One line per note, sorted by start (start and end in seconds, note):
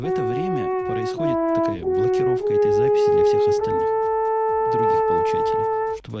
0.02 1.16 F#4
1.16 1.76 E4
1.82 2.40 F#4
2.40 3.59 G#4
3.59 5.99 A4